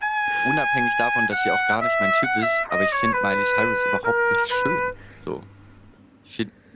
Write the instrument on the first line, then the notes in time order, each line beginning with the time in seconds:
trumpet
0.00 G#5
1.31 F#5
1.80 E5
2.23 F#5
2.42 E5
2.70 D#5
2.91 C#5
3.13 B4
4.04 A#4
4.49 B4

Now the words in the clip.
unabhängig davon, dass sie auch gar nicht mein Typ ist, aber ich finde Miley Cyrus überhaupt nicht schön. So. Ich finde,